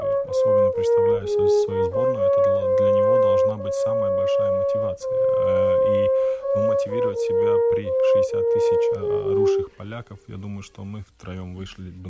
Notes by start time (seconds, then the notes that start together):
0.00 C#5
0.27 C5
0.73 A#4
1.21 G#4
1.67 A#4
1.92 C5
2.14 C#5
2.60 C5
3.56 C#5
5.00 C5
6.40 C#5
6.88 B4
7.12 A#4
7.83 C5
8.28 A#4
8.99 G#4
9.21 G4